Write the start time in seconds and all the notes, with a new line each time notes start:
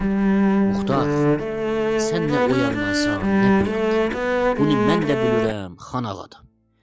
0.00 G3
0.94 D3
1.39 A3
2.29 B3
2.50 C#4
2.73 D4
3.22 G3
3.65 A3
4.13 B3
4.56 G#3
5.03 A3